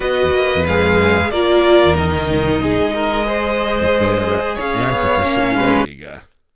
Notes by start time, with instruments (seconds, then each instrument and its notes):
0.00 cello B3, viola F#4, violin B4 D#5
0.32 cello A#3
0.66 cello G#3, viola G#4, violin F5
1.31 cello A#3, viola F4, violin A#4 D5
1.94 cello D#3, viola D#4, violin D#5
2.61 cello G#3, violin G#4
2.94 violin A#4
3.23 viola G#4, violin C5
4.55 cello C#4, violin C#5 F5
4.90 cello B3
5.22 cello A#3, viola C#4
5.54 cello G#3, violin B4